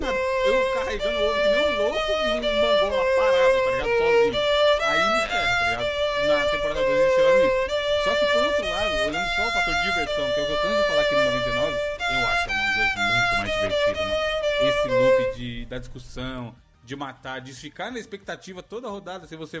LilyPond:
\new Staff \with { instrumentName = "violin" } { \time 4/4 \tempo 4 = 125 c''2 d''2 | dis''4 d''4 c''2 | ais'4 d''4 e''4 f''4 | d''2 c''2 |
d''2 dis''4 f''4~ | f''4 d''2.~ | d''4 f''4 g''4 f''4 | dis''8 d''8 dis''4 d''4 c''4 | }